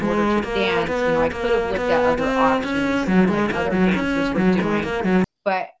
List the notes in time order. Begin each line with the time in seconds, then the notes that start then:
0.00 G#3
0.43 A#3
0.87 B3
1.31 A#3
1.77 B3
2.18 C4
2.63 C#4
3.07 F#3
3.28 G#3
3.51 A#3
3.71 F#3
3.95 C#4
4.36 F#3
4.61 G#3
4.83 A#3
5.03 F#3